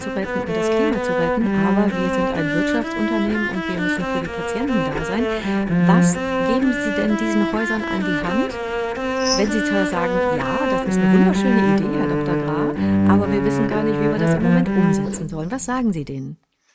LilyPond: \new Staff \with { instrumentName = "cello" } { \time 4/4 \tempo 4 = 127 c'8 b8 a4 b4 g4 | c'4 d'4 e'4 f'8 e'8 | d'8 c'8 ais4 c'8 ais8 a8 g8 | f4 c'4 d'4 e'4 |
f'8 e'8 d'8 c'8 ais4 c'4 | d'4 b4 c'4 fis4 | g4 d2 g,4 | cis4 d4 e8 f8 g4 | }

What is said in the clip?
zu retten und das Klima zu retten, aber wir sind ein Wirtschaftsunternehmen und wir müssen für die Patienten da sein. Was geben Sie denn diesen Häusern an die Hand? Wenn Sie zwar sagen, ja, das ist eine wunderschöne Idee, Herr Dr. Gra, aber wir wissen gar nicht, wie wir das im Moment umsetzen sollen. Was sagen Sie denen?